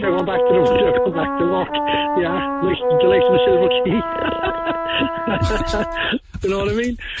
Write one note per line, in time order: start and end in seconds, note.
0.00 0.28 C#4
0.30 1.11 B3
1.11 1.66 C#4
1.67 2.23 D4
2.23 2.78 C#4
2.78 3.89 B3
3.89 6.12 E4